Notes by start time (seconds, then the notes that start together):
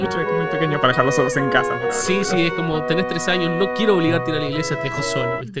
0.00 F#3 F#4 A#4 C#5
0.21 G#3 B4
0.43 A#3 C#5
0.66 F#3 A#4
0.88 B3 B4 D#5
1.32 F4 G#4 C#5
1.80 A#3 F#4 A#4
2.03 G#3 B4
2.23 A#3 C#5 F#5
2.48 F#3 A#4
2.68 B3 B4 D#5
4.05 B2
4.48 C#3 E4 E5
4.96 C#4 A#4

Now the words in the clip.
Mucho, muy pequeño para dejarlos solos en casa, por ahora. Sí, sí, es como tenés tres años, no quiero obligarte a ir a la iglesia, te dejo solo, ¿viste?